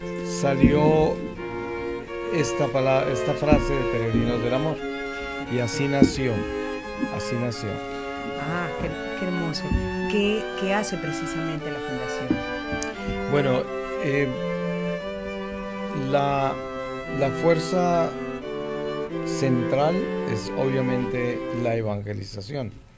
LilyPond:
<<
  \new Staff \with { instrumentName = "violin" } { \time 4/4 \tempo 4 = 88 c''2 ais'4 cis''4 | dis''4 cis''4 dis''4 f''4 | fis''4 gis''2 f''4~ | f''4 fis''4 a''4 g''4~ |
g''4 fis''4 g''4 f''4 | e''8 d''2.~ d''8 | e''2. d''4 | c''2 b'4 c''4 | }
  \new Staff \with { instrumentName = "violin" } { \time 4/4 a'2 f'4 ais'4 | c''4 ais'4 gis'2 | ais'4 gis'4 c''4 cis''4~ | cis''2. d''4 |
e''4 d''2 b'4 | c''2 b'2 | c''4 g'2 fis'4 | g'4 a'4 g'2 | }
  \new Staff \with { instrumentName = "viola" } { \time 4/4 f'2 cis'4 f'4 | fis'4 f'4 dis'4 cis'4~ | cis'4 dis'4 gis'2~ | gis'4 cis'4 fis'2 |
e'4 a'4 d'4 g'4~ | g'4 a'4 g'2~ | g'4 c'4. b8 a4 | e'4 d'2 e'4 | }
  \new Staff \with { instrumentName = "cello" } { \time 4/4 f2 ais,4 ais4 | a4 ais4 c'4 cis'4 | ais4 c'4 gis4 cis'4~ | cis'8 b8 a8 gis8 fis4 b4 |
cis'4 d'8 c'8 b8 a8 g4 | c'4 f4 g2 | c4 e4 c4 d4 | e4 fis4 g4 c4 | }
>>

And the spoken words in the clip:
salió esta, palabra, esta frase de Peregrinos del Amor. Y así nació, así nació. Ah, qué, hermoso. ¿Qué, ¿Qué, hace precisamente la fundación? Bueno, eh, la, la fuerza central es obviamente la evangelización